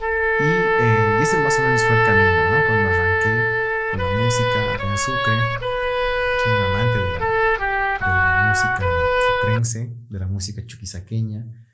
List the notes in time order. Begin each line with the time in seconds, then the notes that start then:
0.00 A4
3.98 B4
4.78 C#5
5.61 B4
7.20 A4
7.58 G4
8.00 F#4
8.80 B4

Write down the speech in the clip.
Y, eh, y ese más o menos fue el camino, ¿no? Cuando arranqué con la música acá en Sucre, soy un amante de la, de la música sucrense, de la música chuquisaqueña,